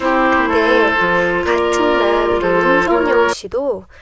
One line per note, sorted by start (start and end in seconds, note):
0.00 0.47 C4
0.00 0.96 E4
0.00 0.49 G4
0.00 1.43 C5
0.47 0.95 A3
0.47 1.44 A4
0.97 1.44 F3
0.97 3.33 F4
1.44 2.40 A#3
1.44 2.40 A#4
1.44 2.41 D5
2.41 2.89 F3
2.41 2.89 A4
2.41 2.89 C5
2.89 3.33 A#3
2.89 3.33 A#4
2.89 3.33 C#5